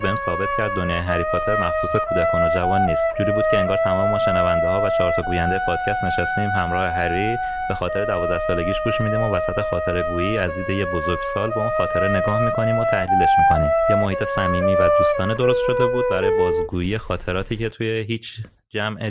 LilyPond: \new Staff \with { instrumentName = "flute" } { \time 4/4 \tempo 4 = 115 cis''2 dis''2 | e''4 fis''8 e''8 dis''4 e''4~ | e''2 fis''2~ | fis''2. dis''4~ |
dis''1 | cis''2 dis''2 | e''4 g''4 e''4 cis''4 | d''4 cis''8 b'4. a'4 | }